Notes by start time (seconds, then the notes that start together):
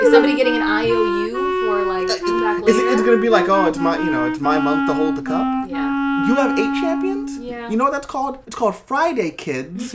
0.00 D4
0.40 D#4
0.86 F4
1.30 F#4
2.19 F4
2.62 F#4
3.27 F4
3.50 D#4
3.72 C#4
3.93 D#4
4.39 C#4
5.22 C4
5.69 C#4